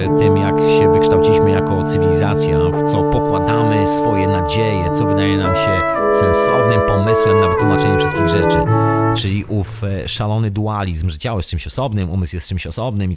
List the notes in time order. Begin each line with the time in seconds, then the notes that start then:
0.00 D3 A3 A4 F#5
2.74 D4
4.87 D4
5.41 C#4 E4 E5
5.94 G#3 B4 D5
7.04 A3 A4 C#5
7.56 D3 F#4 B4
8.13 E3 E4 G#4
8.40 D4
8.65 A2 C#4 E4 A4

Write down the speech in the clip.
tym, jak się wykształciliśmy jako cywilizacja, w co pokładamy swoje nadzieje, co wydaje nam się sensownym pomysłem na wytłumaczenie wszystkich rzeczy. Czyli ów e, szalony dualizm, że ciało jest czymś osobnym, umysł jest czymś osobnym i